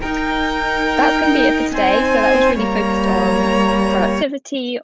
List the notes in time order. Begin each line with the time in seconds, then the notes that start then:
0.00 D#4 A#4 G5
1.71 C4 C5 G#5
2.55 G3 A#3 C#5 A#5